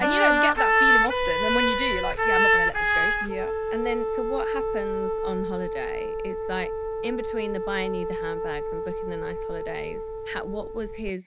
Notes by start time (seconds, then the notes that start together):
0.00 D4
0.56 A4
1.08 B4
2.17 A4
2.73 G#4
3.28 A4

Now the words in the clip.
and you don't get that feeling often. And when you do, you're like, yeah, I'm not going to let this go. Yeah. And then, so what happens on holiday? It's like in between the buying you the handbags and booking the nice holidays. How, what was his?